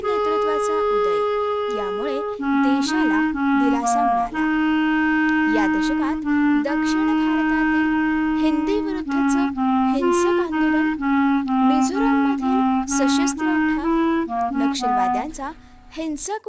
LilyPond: \new Staff \with { instrumentName = "clarinet" } { \time 4/4 \tempo 4 = 126 gis'1~ | gis'4 cis'4 dis'4 cis'4 | ais4 dis'2.~ | dis'4 d'4 dis'2~ |
dis'2. cis'4 | c'4 f'4 dis'4 cis'4 | c'4 cis'4 c'4 cis'4 | dis'4 e'4 ais8 cis'8 b4 | }